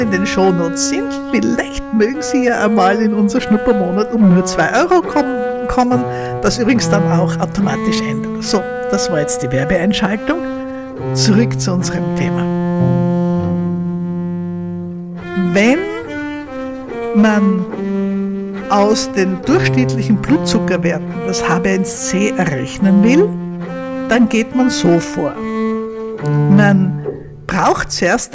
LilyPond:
\new Staff \with { instrumentName = "double bass" } { \time 4/4 \tempo 4 = 71 cis'2~ cis'8 b8 ais4 | b4 fis4 b4 b,4 | e4 a4 b2 | c'4 c4 f2~ |
f2 f'8 e'8 d'8 c'8 | ais8 a8 g4 c'4 c4 | f4 ais4 c'4 f4 | c'4 d'4 a4 d4 | }